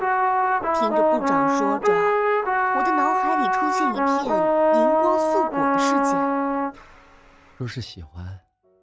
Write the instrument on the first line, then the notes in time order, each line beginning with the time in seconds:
trombone
0.00 F#4
0.62 E4
0.90 D#4
1.20 C#4
1.83 G#4
2.45 F#4
3.94 C#4
4.29 D#4
5.51 C#4